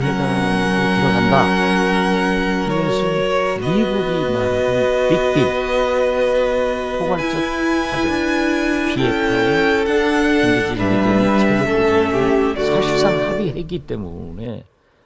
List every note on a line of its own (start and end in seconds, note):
0.00 3.60 F#3
0.00 2.69 C#4
0.00 3.58 A#4
0.00 2.69 F#5
2.69 7.17 F#4
2.69 3.59 C#5
3.60 7.18 B3
3.60 8.96 B4
3.60 7.17 D#5
7.17 8.07 E4
7.17 9.87 E4
7.17 8.96 G#5
8.07 8.97 D4
8.96 9.86 C#4
8.96 10.75 A4
8.96 9.85 G5
9.85 10.76 D4
9.85 11.65 D4
9.85 10.75 F#5
10.78 11.64 G3
10.78 11.65 B4
10.78 12.55 E5
11.64 12.54 A3
11.64 12.55 C#4
11.64 12.10 A4
12.12 12.56 G4
12.55 13.46 D3
12.55 13.46 A3
12.55 13.46 F#4
12.55 13.44 D5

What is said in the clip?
회담으로 들어간다. 이것은 미국이 말하던 빅딜 포괄적 타결 비핵화와 경제제재 해제 및 체제 보장을 사실상 합의했기 때문에